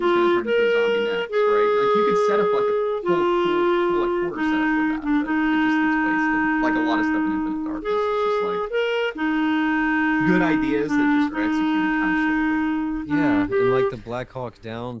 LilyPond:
\new Staff \with { instrumentName = "clarinet" } { \time 4/4 \tempo 4 = 138 f'4 ais'2 gis'4~ | gis'2. f'4~ | f'2 dis'4. d'8 | dis'1~ |
dis'2 gis'2 | ais'4 dis'2.~ | dis'4 d'4 dis'2~ | dis'2 d'4 g'4 | }